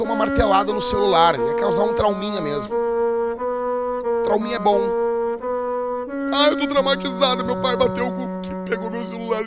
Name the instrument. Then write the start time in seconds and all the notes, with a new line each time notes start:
bassoon
0.02 C#4
0.68 B3
1.35 A#3
2.04 G#3
2.69 A#3
3.37 B3
4.03 A#3
4.39 G#3
4.70 A#3
5.40 B3
6.06 C#4
6.76 F#3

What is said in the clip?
é uma martelada no celular, ia causar um trauminha mesmo. Trauminha é bom. Ah, eu tô traumatizado, meu pai bateu, com, pegou meu celular e